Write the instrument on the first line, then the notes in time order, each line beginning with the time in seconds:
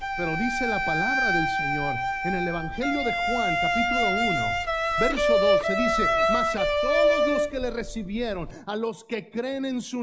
violin
0.00 G5
2.81 F5
4.66 E5
5.16 D5
5.62 E5
6.57 D5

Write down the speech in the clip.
Pero dice la palabra del Señor en el Evangelio de Juan, capítulo 1, verso 2, se dice, mas a todos los que le recibieron, a los que creen en su